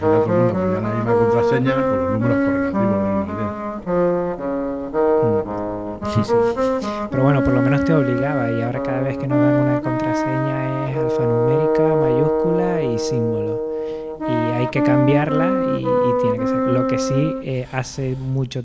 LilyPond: \new Staff \with { instrumentName = "bassoon" } { \time 4/4 \tempo 4 = 110 dis8 f8 fis8 gis8 ais4 c'4 | cis'4 g4 gis4 f4 | cis4 dis4 gis,4 gis8 ais8 | c'8 gis8 cis'2. |
cis4 d'4 dis'2 | dis1~ | dis2 dis'4 d'4 | c'4 b4 c'2 | }